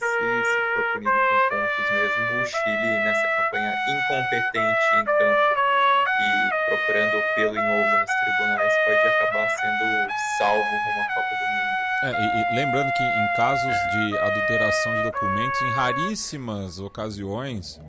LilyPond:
\new Staff \with { instrumentName = "trumpet" } { \time 4/4 \tempo 4 = 119 ais'2 c''4 d''4~ | d''4 e''2 fis''4~ | fis''4 e''4 d''4 cis''4 | fis''4 dis''2 e''4 |
fis''4 dis''4. e''8 fis''4 | gis''2 fis''2 | f''1 | dis''2 cis''2 | }